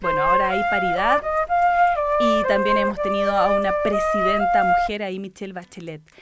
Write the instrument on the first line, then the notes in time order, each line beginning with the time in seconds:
flute
0.02 C5
0.49 F5
0.96 D5
1.22 D#5
1.48 F5
1.95 D5
2.43 C5
2.96 D5
3.91 D#5
4.39 F5